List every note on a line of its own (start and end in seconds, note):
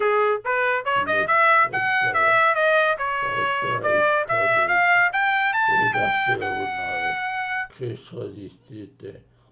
0.00 0.42 G#4
0.45 0.84 B4
0.84 1.06 C#5
1.06 1.27 D#5
1.27 1.69 E5
1.72 2.13 F#5
2.13 2.54 E5
2.54 2.97 D#5
2.98 3.82 C#5
3.82 4.24 D5
4.28 4.68 E5
4.68 5.10 F5
5.12 5.53 G5
5.53 5.93 A5
5.93 6.36 G5
6.40 7.68 F#5